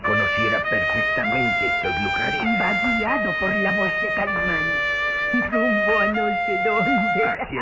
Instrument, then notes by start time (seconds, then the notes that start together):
trumpet
0.03 D5
0.64 D#5
1.23 F5
1.83 G5
2.45 F5
3.07 D#5
4.26 D5
5.51 D#5
6.14 F5